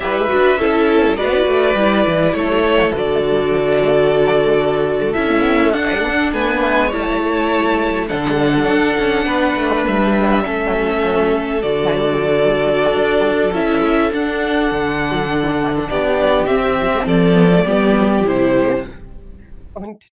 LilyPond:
<<
  \new Staff \with { instrumentName = "violin" } { \time 4/4 \tempo 4 = 102 e''2 d''2 | cis''4 d''2.~ | d''8. e''4 fis''4 gis''4 a''16~ | a''4.~ a''16 fis''2~ fis''16~ |
fis''8. e''2. d''16~ | d''2. e''4 | fis''2. d''4 | e''4 d''2 c''4 | }
  \new Staff \with { instrumentName = "violin" } { \time 4/4 b'4 a'4 b'2 | a'1~ | a'2~ a'8. b'4 cis''16~ | cis''4.~ cis''16 a'2 b'16~ |
b'4.~ b'16 a'2~ a'16~ | a'1~ | a'2. g'4~ | g'4 a'4 g'2 | }
  \new Staff \with { instrumentName = "viola" } { \time 4/4 g'8 fis'8 e'4 fis'4 e'4~ | e'4 fis'2.~ | fis'8. e'4 d'2 e'16~ | e'4.~ e'16 d'2~ d'16~ |
d'4.~ d'16 cis'2 fis'16~ | fis'2. e'4 | d'1 | c'4. b16 a16 b4 e'4 | }
  \new Staff \with { instrumentName = "cello" } { \time 4/4 e'8 d'8 cis'4 b8 a8 g8 e8 | a4 d2.~ | d8. cis'4 d'4 b4 a16~ | a4.~ a16 d4 d'8 cis'8 b16~ |
b16 a8 g4 a2 d16~ | d2 d'4 cis'4 | d'4 d2 b4 | c'4 f4 g4 c4 | }
>>